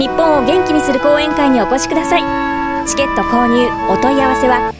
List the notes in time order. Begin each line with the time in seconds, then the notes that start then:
0.00 D#4 F#4 B4 F#5
0.98 E4 G#5
1.88 C#4 C#5 A5
2.85 G#3 D5 B5
3.57 A5
3.77 A3 C#5